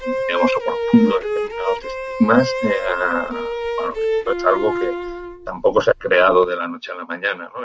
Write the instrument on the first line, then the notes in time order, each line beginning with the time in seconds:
violin
0.00 C5
0.60 A#4
1.22 G#4
1.50 A#4
1.81 C5
3.30 A#4
3.94 A4
4.25 F4